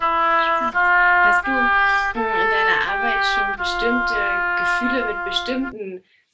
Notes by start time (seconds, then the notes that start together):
0.00 E4
0.73 F4
1.43 G4
2.15 A4
2.86 G4
3.57 F4